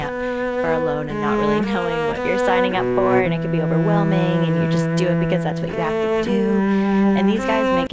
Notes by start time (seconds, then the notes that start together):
0.00 B3
1.09 G#3
1.63 A#3
2.16 B3
2.72 B2
3.23 E3
5.71 A3
6.27 G3
7.37 C4